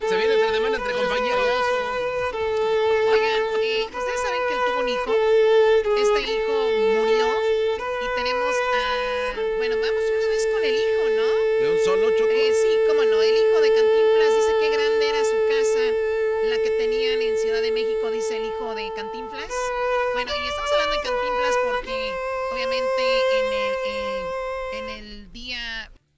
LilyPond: \new Staff \with { instrumentName = "violin" } { \time 4/4 \tempo 4 = 77 a'4 b'2 a'4~ | a'4 b'4. a'4 gis'8 | a'2 b'2 | a'1~ |
a'1~ | a'1~ | a'4 b'4 d''4 b'4 | c''1 | }